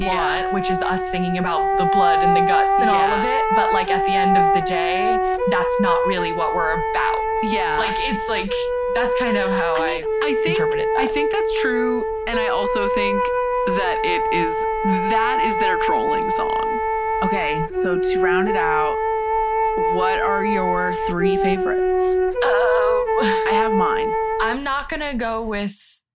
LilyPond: \new Staff \with { instrumentName = "flute" } { \time 4/4 \tempo 4 = 78 fis'2 g'2 | a'4 g'4 fis'4 b'4 | a'2. b'4~ | b'4 a'2. |
b'2 a'2~ | a'2. fis'4 | a'2.~ a'8 g'8 | fis'4 b'4 a'2 | }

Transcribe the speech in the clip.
Yeah. want, which is us singing about the blood and the guts and all of it. But like at the end of the day, that's not really what we're about. Yeah. Like it's like, that's kind of how I, mean, I think interpreted that. I think that's true. And I also think that it is that is their trolling song. Okay, so to round it out, what are your three favorites? Um, I have mine. I'm not going to go with